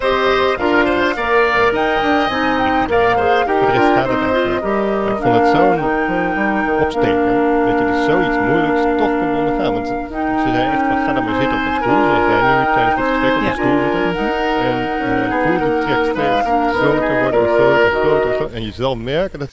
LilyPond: <<
  \new Staff \with { instrumentName = "flute" } { \time 4/4 \tempo 4 = 104 dis''4 f''2 g''4 | gis''8 g''8 f''4 g''4 dis''4~ | dis''4 f''4 g''2 | f''1~ |
f''4. g''2 gis''8~ | gis''4. g''4 gis''4.~ | gis''8 fis''2.~ fis''8 | f''4 dis''4 d''4 dis''4 | }
  \new Staff \with { instrumentName = "oboe" } { \time 4/4 c''4 ais'8 c''8 d''4 dis''4~ | dis''4 d''8 c''8 ais'4 c''4 | ais'1~ | ais'1~ |
ais'2.~ ais'8 c''8~ | c''8 ais'2 c''4 ais'8~ | ais'2~ ais'8 gis'8 ais'4 | b'8 ais'4 gis'8 ais'2 | }
  \new Staff \with { instrumentName = "clarinet" } { \time 4/4 g'4 f'4 ais'2 | dis'4 ais'8 gis'8 g'8 f'8 dis'8 f'8 | g'4 d'4 dis'2 | d'1~ |
d'4. dis'2~ dis'8~ | dis'8 f'4 dis'2 f'8~ | f'8 dis'2.~ dis'8~ | dis'8 d'8 dis'4 f'4 fis'4 | }
  \new Staff \with { instrumentName = "bassoon" } { \time 4/4 c'4 d'4 ais4 dis'8 d'8 | c'4 ais4 dis'8 d'8 c'4 | g4 ais4 dis8 f8 g8 dis8 | ais1~ |
ais4. dis'4 cis'4 c'8~ | c'8 d'4 dis'4 c'4 d'8~ | d'8 dis'4. cis'8 b8 ais4 | gis8 ais8 b4 ais4 dis4 | }
>>